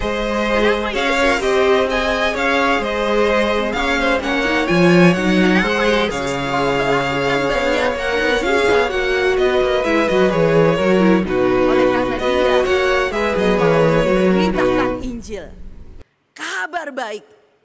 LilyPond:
<<
  \new Staff \with { instrumentName = "violin" } { \time 4/4 \tempo 4 = 128 dis''2 f''4 dis''4 | gis''4 f''4 dis''2 | f''4 fis''4 gis''4 fis''4~ | fis''4 f''2.~ |
f''4 fis''4 f''4 fis''4 | dis''4 e''8 dis''8 cis''2 | b'2 dis''4 fis''4 | e''8 dis''8 cis''2 b'4 | }
  \new Staff \with { instrumentName = "violin" } { \time 4/4 c''2 cis''4 g'4 | dis''4 cis''4 c''2 | cis''8 c''8 cis''2. | c''4 cis''2.~ |
cis''1 | b'2. ais'4 | fis'2 b'4 cis''4 | b'2~ b'8 ais'8 fis'4 | }
  \new Staff \with { instrumentName = "viola" } { \time 4/4 gis'2~ gis'8 ais'8 c''4 | gis'1~ | gis'4 cis'8 dis'8 f'4 dis'4 | gis'1~ |
gis'4 ais'4 gis'4 fis'4~ | fis'4 e'8 fis'8 gis'4 fis'8 e'8 | dis'2 fis'2 | gis'2 fis'8. e'16 dis'4 | }
  \new Staff \with { instrumentName = "cello" } { \time 4/4 gis2 cis'4 c'4~ | c'4 cis'4 gis2 | cis'4 ais4 f4 fis4 | gis4 cis2. |
b4 ais8 b8 cis'8 b8 ais4 | b8 ais8 gis8 fis8 e4 fis4 | b,2 b4 ais4 | gis8 fis8 e4 fis4 b,4 | }
>>